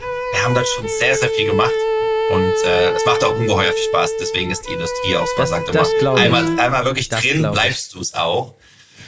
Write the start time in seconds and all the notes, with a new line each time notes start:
0.00 B4
0.81 A4
4.64 B4
5.70 A4
6.11 G#4
6.29 E4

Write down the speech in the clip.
wir haben dort schon sehr, sehr viel gemacht. Und äh, es macht auch ungeheuer viel Spaß. Deswegen ist die Industrie auch so. Man sagt immer, einmal, einmal wirklich das drin bleibst du es auch.